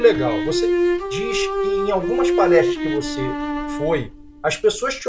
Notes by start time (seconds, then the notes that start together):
0.00 D#4
0.50 F4
0.99 G4
2.01 F4
2.75 D#4
3.00 D4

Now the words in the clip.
legal. Você diz que em algumas palestras que você foi, as pessoas te